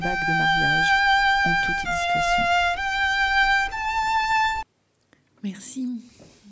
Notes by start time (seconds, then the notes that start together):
0.00 G5
1.85 F5
2.76 G5
3.71 A5